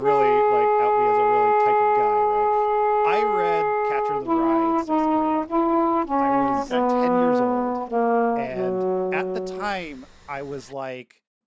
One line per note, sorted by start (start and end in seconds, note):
0.00 4.23 G#4
4.23 4.83 E4
4.84 5.45 D#4
5.47 6.04 E4
6.04 6.65 C#4
6.67 7.87 B3
7.87 8.47 A#3
8.47 9.68 F#3